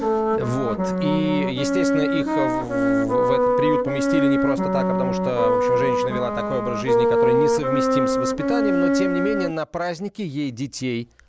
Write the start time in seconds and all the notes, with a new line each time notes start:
0.00 A3
0.40 G#3
0.76 F#3
1.55 C#4
2.25 D#4
2.68 C#4
3.08 B3
3.84 C#4
4.56 F#3
5.35 B3
6.08 G#3
6.85 A#3
7.60 C4
8.36 C#4